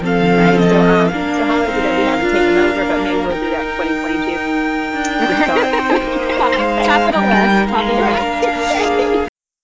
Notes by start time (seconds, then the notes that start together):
0.00 F3 C4 A4 F5
0.58 D#5
1.07 A#3 D4 A#4 F5
1.65 C4 D#4
2.20 D4 F4
2.73 A#3 D4
3.29 D#4 G5
4.92 D4
5.45 C4 C5
6.03 A#3
6.56 G#3 F5
7.12 G3 A#4 G5
7.67 G#3 F5
8.17 A#3 D4
8.76 G#4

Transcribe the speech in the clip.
mm-hmm. right so um so how is it that we haven't taken over but maybe we'll do that in 2022 okay. top, top of the list top of the right, list right.